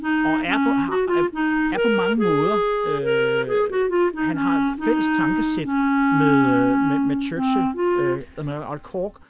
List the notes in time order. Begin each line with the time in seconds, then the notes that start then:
0.00 D#4
0.46 C#4
0.88 F#4
1.07 F4
1.32 D#4
1.74 A#4
2.17 G#4
3.02 A#4
3.46 G#4
3.69 F#4
3.89 F4
4.13 D#4
4.32 C#4
4.77 D#4
5.63 C#4
7.34 C4
7.74 F4